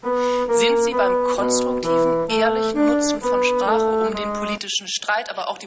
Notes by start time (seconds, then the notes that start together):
0.03 B3
0.47 A#3
0.91 B3
1.37 B2
1.82 E3
2.27 A3
2.73 D4
3.21 B3
3.65 A3
4.12 G#3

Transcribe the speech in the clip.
Sind Sie beim konstruktiven, ehrlichen Nutzen von Sprache, um den politischen Streit, aber auch die